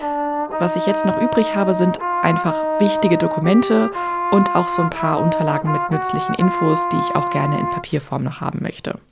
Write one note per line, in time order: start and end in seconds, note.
0.00 0.49 D4
0.51 1.99 D#4
1.99 2.46 F4
2.46 3.43 D#4
3.43 3.92 G4
3.93 4.92 F4
4.93 5.15 E4
5.15 5.64 D#4
5.66 5.90 F4
5.91 6.39 F#4
6.39 7.86 F4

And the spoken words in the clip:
Was ich jetzt noch übrig habe, sind einfach wichtige Dokumente und auch so ein paar Unterlagen mit nützlichen Infos, die ich auch gerne in Papierform noch haben möchte.